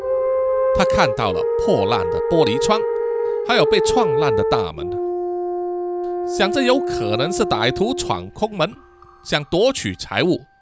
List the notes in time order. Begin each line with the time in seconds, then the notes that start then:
0.00 C5
1.18 A#4
3.51 A4
4.76 F4